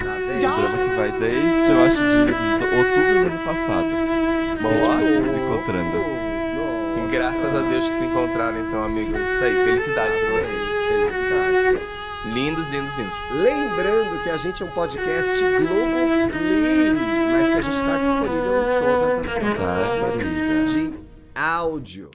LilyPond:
\new Staff \with { instrumentName = "cello" } { \time 4/4 \tempo 4 = 92 fis'2 e'4 d'8 e'8 | fis'4 e'2 dis'4 | e'1~ | e'2 fis'4 a'4 |
gis'4 fis'4 gis'2~ | gis'2. fis'4 | e'4 dis'4 e'4 cis'4 | b4. ais16 gis16 ais4 dis'4 | }